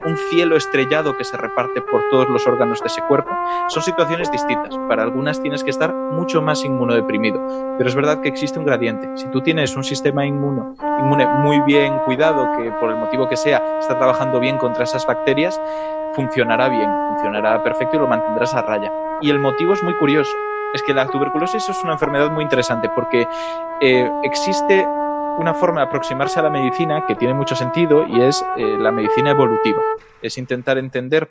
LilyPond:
\new Staff \with { instrumentName = "trombone" } { \time 4/4 \tempo 4 = 64 g'2 gis'4 e'8 f'8 | e'8 d'8 c'2.~ | c'2.~ c'8 d'8~ | d'8 dis'8 d'8 dis'2~ dis'8~ |
dis'4. d'4 dis'4.~ | dis'8 gis'2 fis'4 e'8~ | e'4. d'2 e'8 | fis'4 e'4 fis'8 g'8 a'4 | }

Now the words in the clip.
un cielo estrellado que se reparte por todos los órganos de ese cuerpo. Son situaciones distintas. Para algunas tienes que estar mucho más inmunodeprimido, pero es verdad que existe un gradiente. Si tú tienes un sistema inmuno, inmune muy bien cuidado, que por el motivo que sea está trabajando bien contra esas bacterias, funcionará bien, funcionará perfecto y lo mantendrás a raya. Y el motivo es muy curioso. Es que la tuberculosis es una enfermedad muy interesante porque eh, existe una forma de aproximarse a la medicina que tiene mucho sentido y es eh, la medicina evolutiva. Es intentar entender